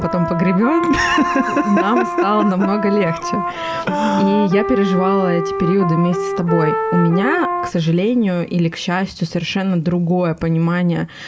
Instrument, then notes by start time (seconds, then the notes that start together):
trombone
0.00 E4
0.61 F4
2.60 E4
3.21 F4
3.54 E4
3.87 D4
4.50 G4
5.79 F4
6.11 G4
6.47 A4
7.10 G4
7.40 F4